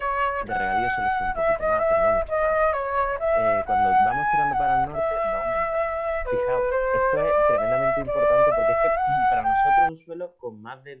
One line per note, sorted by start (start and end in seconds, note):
0.00 0.45 C#5
0.48 1.35 F#5
1.35 1.57 E5
1.59 1.79 D#5
1.79 2.24 E5
2.28 2.73 D#5
2.73 3.18 C#5
3.19 3.64 E5
3.65 4.10 F#5
4.10 4.52 G#5
4.52 4.86 F#5
4.93 6.25 E5
6.25 6.71 B4
6.71 7.16 C5
7.16 7.57 D5
7.57 8.03 E5
8.06 8.51 D5
8.51 8.96 E5
8.96 9.42 F#5
9.43 9.88 G5